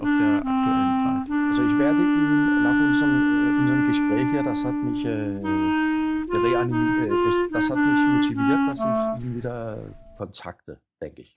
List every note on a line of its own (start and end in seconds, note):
0.00 0.42 D4
0.42 1.25 C4
1.27 5.41 D4
5.41 6.25 D#4
6.27 6.68 F4
6.68 7.07 D#4
7.07 7.48 F4
7.49 7.70 D#4
7.71 8.32 D4
8.32 8.74 C#4
8.75 9.17 A3